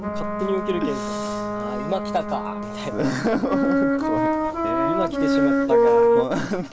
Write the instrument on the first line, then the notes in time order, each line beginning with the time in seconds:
bassoon
0.00 G#3
3.44 C#4
4.00 D#4
4.53 E4
5.10 C#4
5.68 A#3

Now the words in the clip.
勝手に起きるけんさ。ああ今来たかみたいな。怖いね。今来てしまったかもう